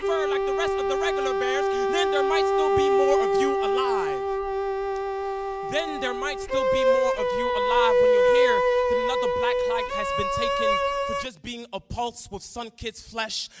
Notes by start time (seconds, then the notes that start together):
0.00 G4
6.49 C5
7.17 B4
9.89 C#5